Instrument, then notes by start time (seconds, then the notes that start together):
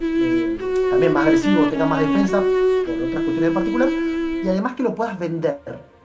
viola
0.00 E4
0.59 F#4
1.16 E4
1.42 D4
1.73 C#4
2.27 F#4
2.86 E4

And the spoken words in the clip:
eh, también más agresivo, tenga más defensa por otras cuestiones en particular, y además que lo puedas vender.